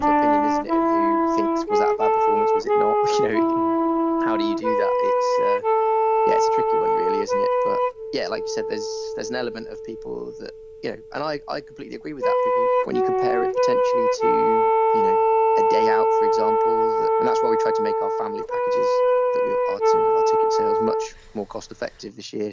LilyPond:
\new Staff \with { instrumentName = "saxophone" } { \time 4/4 \tempo 4 = 91 d'4 e'4. gis'8 a'4 | gis'4 e'2 b'4~ | b'8 a'2~ a'8 b'4 | a'1~ |
a'2~ a'8 b'4 fis'8~ | fis'8 b'4 a'2~ a'8~ | a'1 | b'2 a'2 | }